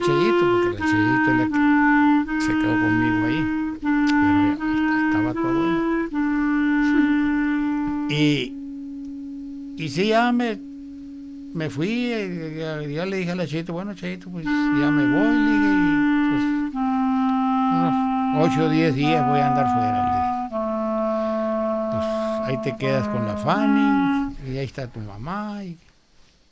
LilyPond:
\new Staff \with { instrumentName = "clarinet" } { \time 4/4 \tempo 4 = 79 f'4 dis'4 d'4 dis'4~ | dis'4 d'4 dis'4 e'4 | d'2. cis'4~ | cis'1~ |
cis'2. d'4~ | d'2 c'2~ | c'4 b2 a4~ | a2 gis4 cis'4 | }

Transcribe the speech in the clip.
Chayito, porque la Chayito es la que se quedó conmigo ahí. Pero ahí, ahí estaba tu abuela. y, y sí, ya me, me fui, eh, ya, ya le dije a la Chayito, bueno, Chayito, pues ya me voy, le dije, y pues unos 8 o 10 días voy a andar fuera, le dije. Pues ahí te quedas con la Fanny, y ahí está tu mamá, y,